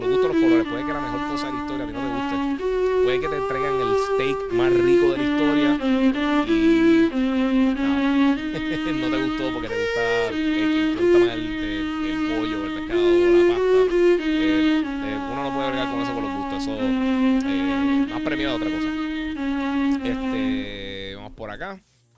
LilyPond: \new Staff \with { instrumentName = "viola" } { \time 4/4 \tempo 4 = 93 fis'8 e'8 d'2 cis'4 | fis'4 g'2 f'4 | d'4 c'8 d'8 e'4 c'4 | cis'4 dis'2 ais'4 |
dis'4 f'8 dis'2~ dis'8 | f'4 fis'8 f'8 dis'4 cis'4~ | cis'2 c'4 cis'4 | dis'2 cis'4 c'4 | }